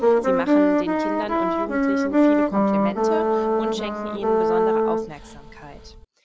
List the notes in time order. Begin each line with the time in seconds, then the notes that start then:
0.00 A#3
0.23 C4
0.45 D4
0.85 D#4
1.28 E4
1.68 C#4
2.10 D4
2.51 G3
2.95 A3
3.76 G#3
4.21 A3